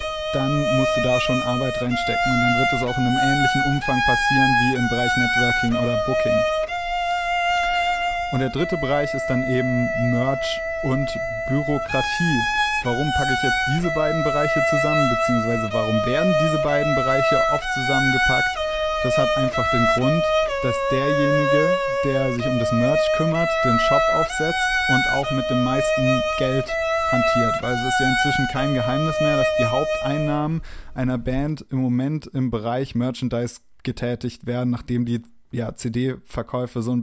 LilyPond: \new Staff \with { instrumentName = "violin" } { \time 4/4 \tempo 4 = 63 dis''2 f''4 fis''4 | gis''4 fis''4 dis''4 f''4~ | f''4 e''2.~ | e''8 gis''4 fis''4 e''4.~ |
e''8 dis''4 e''4 fis''4 dis''8~ | dis''8 e''8 dis''8 cis''2 dis''8~ | dis''8 e''4 fis''4 dis''4. | e''4 fis''4 dis''2 | }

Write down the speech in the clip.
dann musst du da schon Arbeit reinstecken und dann wird es auch in einem ähnlichen Umfang passieren wie im Bereich Networking oder Booking. Und der dritte Bereich ist dann eben Merch und Bürokratie. Warum packe ich jetzt diese beiden Bereiche zusammen, beziehungsweise warum werden diese beiden Bereiche oft zusammengepackt? Das hat einfach den Grund, dass derjenige, der sich um das Merch kümmert, den Shop aufsetzt und auch mit dem meisten Geld hantiert, weil es ist ja inzwischen kein Geheimnis mehr, dass die Haupteinnahmen einer Band im Moment im Bereich Merchandise getätigt werden, nachdem die ja, CD-Verkäufe so ein